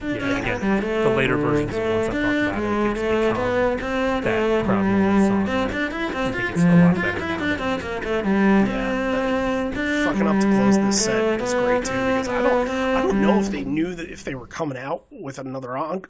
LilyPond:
\new Staff \with { instrumentName = "cello" } { \time 4/4 \tempo 4 = 142 d'8 cis'8 b8 g8 a4 d4 | a4 d'4 gis4 a4 | b4 c'4 a4 g4~ | g4 c'8 d'8 e'8 c'8 f'8 f8~ |
f8 f'8 e'8 d'8 c'8 ais8 a8 g8~ | g8 c'2~ c'8 d'4 | g2 a4 b4 | c'4 b4 c'4 g4 | }